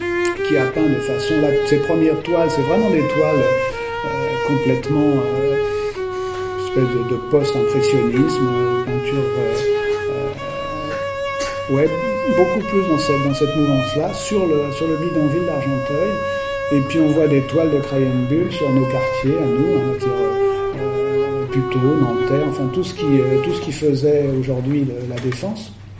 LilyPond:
\new Staff \with { instrumentName = "violin" } { \time 4/4 \tempo 4 = 81 f'8 g'8 gis'2 ais'4 | c''4 ais'4. gis'4. | fis'2 gis'4 fis'4 | gis'2 cis''2 |
c''4 cis''4 dis''4 cis''4~ | cis''1~ | cis''4 c''4 gis'4 g'4 | gis'4 fis'2 gis'4 | }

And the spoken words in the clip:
qui a peint de façon, là, ses premières toiles, c'est vraiment des toiles euh, complètement euh, espèce de, post-impressionnisme, euh, peinture ouais, beaucoup plus dans cette, dans cette mouvance-là, sur le, sur le bidonville d'Argenteuil. Et puis on voit des toiles de Crayon Bull sur nos quartiers, à nous, hein, c'est-à-dire euh, Puteaux, Nanterre, enfin tout ce qui, tout ce qui faisait aujourd'hui la défense,